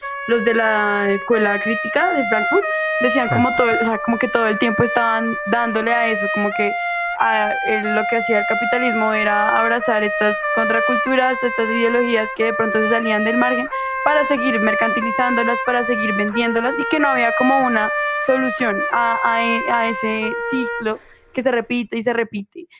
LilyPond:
\new Staff \with { instrumentName = "trumpet" } { \time 4/4 \tempo 4 = 92 cis''2 dis''4 f''4 | dis''4 f''4 d''2~ | d''4 dis''4 f''4 g''4 | f''2 d''4 dis''4 |
d''4 c''2 d''4 | dis''4 c''4 d''4 c''4 | d''4 ais'4 dis''4 d''4 | dis''8 d''8 c''2 ais'4 | }